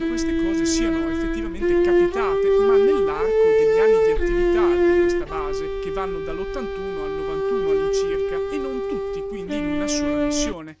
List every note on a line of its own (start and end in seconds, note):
0.00 1.56 E4
1.60 2.11 F4
2.11 3.15 G4
3.15 4.18 A4
4.18 5.23 F4
5.27 9.47 G4
9.47 10.53 D4